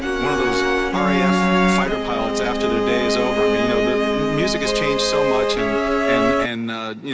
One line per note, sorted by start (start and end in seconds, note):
0.00 0.92 A#3
0.00 1.85 C#4
0.00 0.92 F#4
0.00 0.93 F#5
0.92 1.84 F#3
0.92 1.85 C#5
0.92 1.87 F5
1.86 5.55 G#3
1.86 4.63 C4
1.86 4.63 G#4
1.86 5.56 D#5
4.63 6.46 G#4
4.63 5.55 C5
5.55 6.46 C#4
5.55 6.46 C#5
5.55 6.46 E5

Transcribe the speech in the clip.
one of those RAF fighter pilots after their day is over. I mean, you know, the music has changed so much, and and and uh, you